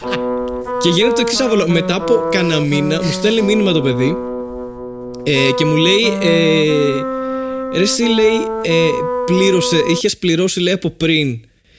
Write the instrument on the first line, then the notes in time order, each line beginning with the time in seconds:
bassoon
0.01 B2
0.65 B3
1.00 A#3
1.34 G#3
1.67 F#3
1.97 E3
2.70 F#3
3.35 B2
5.33 B3
6.01 G3
6.65 C4
8.00 A3
8.68 B3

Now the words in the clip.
και γίνεται το εξής άβολο. Μετά από κανένα μήνα, μου στέλνει μήνυμα το παιδί ε, και μου λέει: ε, Ρε, εσύ λέει, ε, πλήρωσε, είχες πληρώσει λέει από πριν